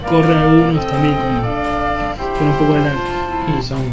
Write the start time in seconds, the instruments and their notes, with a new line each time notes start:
0.00 bassoon A#3, clarinet A#4, oboe D5, flute F5
0.71 bassoon C4, clarinet A4, oboe D#5, flute G5
1.42 bassoon D4, oboe D5, flute F5
2.16 bassoon E4, clarinet G4, oboe C5, flute G5
2.89 clarinet F4, bassoon F4, flute A5
3.27 clarinet E4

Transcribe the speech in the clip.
corre algunos también con, con un poco de lag. Y son